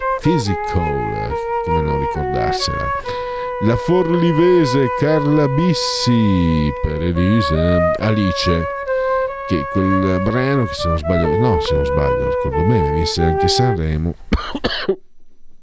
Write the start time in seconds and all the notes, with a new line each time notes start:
0.00 C5
0.22 A#4
0.45 G#4
1.29 A#4
2.14 F#4
2.58 C#5
3.03 B4
7.14 C#5
7.55 D#5
8.00 C#5
8.86 C5
9.27 C#5
10.77 D5
11.02 E5
11.23 A4
11.65 B4
12.51 A4
13.16 G4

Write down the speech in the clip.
Physical, eh, come non ricordarsela la forlivese Carla Bissi per Elise, Alice, che quel brano che se non sbaglio, no se non sbaglio, ricordo bene, vinse anche Sanremo.